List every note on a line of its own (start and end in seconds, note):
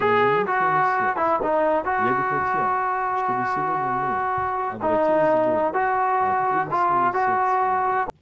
0.00 0.46 G#4
0.46 1.16 F#4
1.16 1.39 E4
1.42 1.85 D#4
1.85 4.77 F#4
4.82 5.73 D#4
5.73 6.67 F#4
6.70 7.13 F4
7.13 8.07 F#4